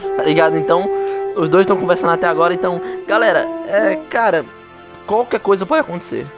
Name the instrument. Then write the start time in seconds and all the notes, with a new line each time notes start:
horn
0.00 G4
1.38 F#4
3.06 E4
3.77 D#4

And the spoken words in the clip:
tá ligado? Então, os dois estão conversando até agora, então, galera, é, cara, qualquer coisa pode acontecer.